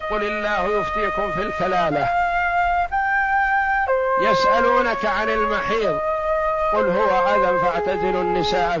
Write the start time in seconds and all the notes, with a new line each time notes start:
0.00 D#5
1.90 F5
2.90 G5
3.87 C5
4.82 C#5
5.80 D#5
6.75 C5
7.72 G#4